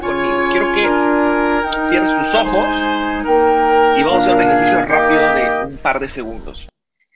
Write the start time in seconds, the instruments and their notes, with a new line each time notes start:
0.00 bassoon C#3, clarinet F4, oboe C#5, flute G#5
0.82 bassoon D4, oboe A#4
1.62 bassoon D#4, clarinet D#4, flute G5
2.43 bassoon G#3, oboe C5, flute G#5
3.23 bassoon A#3, oboe A#4, flute G5
4.06 bassoon A#2, clarinet D4, flute F5
4.45 oboe G#4
4.86 bassoon D#3, clarinet A#3, oboe G4, flute D#5